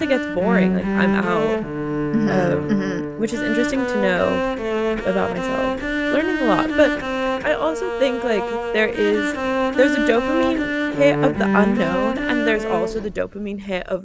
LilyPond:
\new Staff \with { instrumentName = "cello" } { \time 4/4 \tempo 4 = 148 d'4 fis4 g4 a4 | d1~ | d16 d'4 b4 c'4 a8.~ | a16 ais4 c'4 d'4 dis'8.~ |
dis'8 d'8. c'4 ais4.~ ais16~ | ais2 dis'8 d'8 c'4 | d'4 c'4 d'4 d4 | g4 c'4 d'4 a4 | }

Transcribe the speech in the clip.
it gets boring, like I'm out. Mm-hmm, um, mm-hmm. Which is interesting to know about myself. Learning a lot. But I also think like there is there's a dopamine hit of the unknown and there's also the dopamine hit of